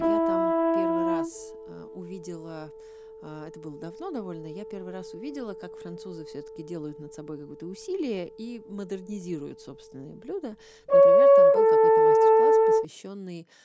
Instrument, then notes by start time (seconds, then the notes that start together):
horn
0.00 E4
1.31 A4
10.89 C#5
11.54 A4